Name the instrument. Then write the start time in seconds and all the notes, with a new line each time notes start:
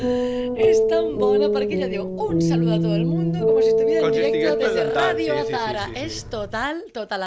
tuba
0.00 B3
0.56 A3
1.15 G#3
1.70 F#3
2.28 E3
3.39 A3